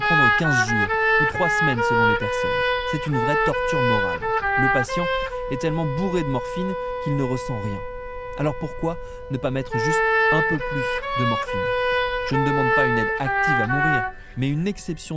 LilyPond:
\new Staff \with { instrumentName = "oboe" } { \time 4/4 \tempo 4 = 136 gis'4 fis'8 gis'8 a'4 gis'4 | ais'4 b'2 a'4 | b'4. a'8 g'4 c''4 | b'1~ |
b'1~ | b'2 a'2 | b'4 cis''4 b'2 | a'2 g'4 fis'4 | }